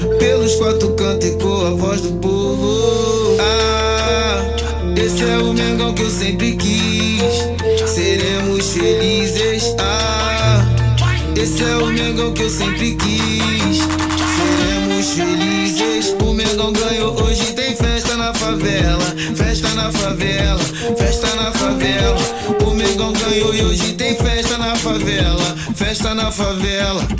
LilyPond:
\new Staff \with { instrumentName = "tuba" } { \time 4/4 \tempo 4 = 75 a2 f4 c'8 ais8 | a4 ais4 f2~ | f4 ais8 a8 g4 a4 | ais4 ais,4 dis2~ |
dis4 dis'4 d'4 dis'4 | g8 gis8 ais2 dis4~ | dis2 ais4 c'8 ais8 | gis8 g8 gis8 f8 ais4 dis4 | }